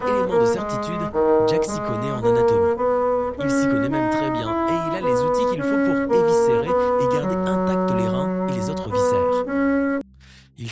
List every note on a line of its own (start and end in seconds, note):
0.00 0.26 B3
0.31 0.55 A#3
0.55 1.11 G#3
1.12 1.66 D#3
1.66 2.21 G#3
2.21 2.76 A#3
2.76 3.31 B3
3.37 3.90 C#4
3.90 4.44 D#4
4.44 5.00 E4
5.00 5.56 B3
5.57 6.08 C#4
6.08 6.64 A#3
6.65 7.21 B3
7.22 8.88 F#3
8.89 9.44 B3
9.45 10.01 C#4